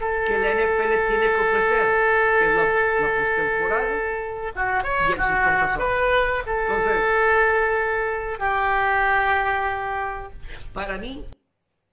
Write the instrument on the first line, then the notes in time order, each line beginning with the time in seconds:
oboe
0.00 A4
4.55 F#4
4.83 C#5
5.17 F#4
5.78 B4
6.46 A4
8.39 G4